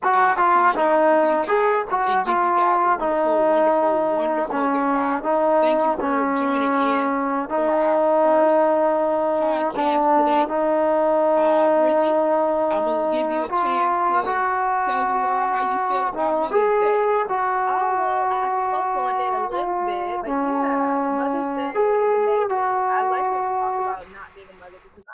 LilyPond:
\new Staff \with { instrumentName = "trombone" } { \time 4/4 \tempo 4 = 80 fis'8 f'8 dis'4 gis'8 fis'8 f'4 | dis'2 cis'4 dis'4 | cis'2 dis'2~ | dis'4 d'4 dis'2~ |
dis'2 f'4 fis'4~ | fis'4. dis'8 gis'4 fis'4~ | fis'2 f'4 cis'4~ | cis'4 gis'4 fis'2 | }